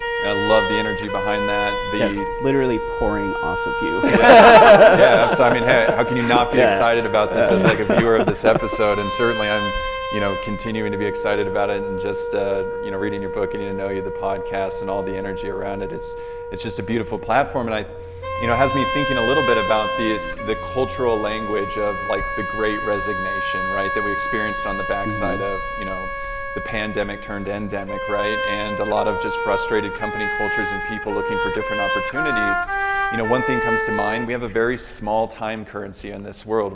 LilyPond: \new Staff \with { instrumentName = "oboe" } { \time 4/4 \tempo 4 = 56 ais'4 b'4 ais'2~ | ais'1 | c''2 ais'2~ | ais'1~ |
ais'4 c''2 cis''4~ | cis''1~ | cis''2 c''4 ais'4 | gis'4 ais'8 c''8 f'8 g'8 a'4 | }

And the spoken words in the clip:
and I love the energy behind that. The That's literally pouring off of you. yeah, abso- I mean, hey, how can you not be Yeah. excited about this as like a viewer of this episode? And certainly, I'm, you know, continuing to be excited about it, and just, uh, you know, reading your book, getting to know you, the podcast, and all the energy around it. It's, it's just a beautiful platform, and I, you know, it has me thinking a little bit about this, the cultural language of like the Great Resignation, right, that we experienced on the backside of, you know. The pandemic turned endemic, right? And a lot of just frustrated company cultures and people looking for different opportunities you know, one thing comes to mind. We have a very small time currency in this world.